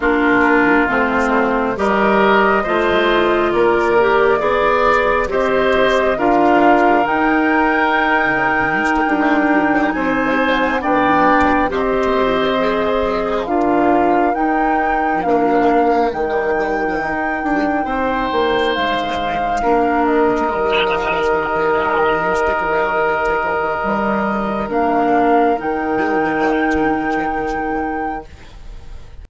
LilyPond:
<<
  \new Staff \with { instrumentName = "flute" } { \time 4/4 \tempo 4 = 68 ais'4 c''4 dis''2 | d''2 dis''4 f''4 | g''2.~ g''16 gis''8.~ | gis''16 g''4 dis''2 f''8.~ |
f''16 g''4 f''4 g''4.~ g''16~ | g''4~ g''16 f''4. dis''4~ dis''16~ | dis''1 | f''4 g''2. | }
  \new Staff \with { instrumentName = "oboe" } { \time 4/4 f'2 ais'4 c''4 | ais'4 d''4 c''4 ais'4~ | ais'2.~ ais'16 c''8.~ | c''16 d''4 c''2 ais'8.~ |
ais'1~ | ais'16 c''2 ais'4.~ ais'16~ | ais'1~ | ais'1 | }
  \new Staff \with { instrumentName = "clarinet" } { \time 4/4 d'4 c'4 g'4 f'4~ | f'8 g'8 gis'4 g'4 f'4 | dis'1~ | dis'16 d'4 g'4 gis'4 f'8.~ |
f'16 dis'4 d'4 dis'4.~ dis'16~ | dis'2~ dis'16 d'4 g'8.~ | g'1 | d'4 dis'2. | }
  \new Staff \with { instrumentName = "bassoon" } { \time 4/4 ais4 a4 g4 a4 | ais4 b4 c'4 d'4 | dis'2~ dis'16 d'4 c'8.~ | c'16 b4 c'2 d'8.~ |
d'16 dis'4 ais4 dis4 dis'8 d'16~ | d'16 c'8 ais8 gis4 ais4 dis8.~ | dis2. g4 | ais4 dis2. | }
>>